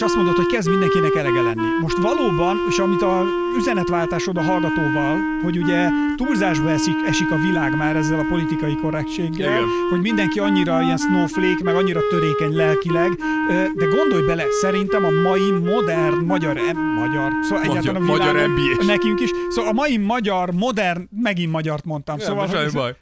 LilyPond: \new Staff \with { instrumentName = "clarinet" } { \time 4/4 \tempo 4 = 97 f'4 g'4 f'8 e'8 f'4~ | f'2. dis'4~ | dis'4 d'4 dis'2~ | dis'2.~ dis'16 f'8.~ |
f'16 dis'8 d'8 c'8 d'8 dis'8 g'8 gis'8.~ | gis'16 g'8 f'8 dis'4 g'4 gis'8. | g'4~ g'16 gis'8 f'8 d'16 dis'16 f'16 dis'4~ | dis'4 f'2. | }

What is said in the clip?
azt mondod, hogy kezd mindenkinek elege lenni. Most valóban, és amit a üzenetváltásod a hallgatóval, hogy ugye túlzásba esik, esik a világ már ezzel a politikai korrektséggel, Igen. hogy mindenki annyira ilyen snowflake, meg annyira törékeny lelkileg, de gondolj bele, szerintem a mai modern magyar, em, magyar, szóval Magyar- egyáltalán a magyar világon, NBA-s. nekünk is, szóval a mai magyar, modern, megint magyart mondtam, Ja, szóval baj.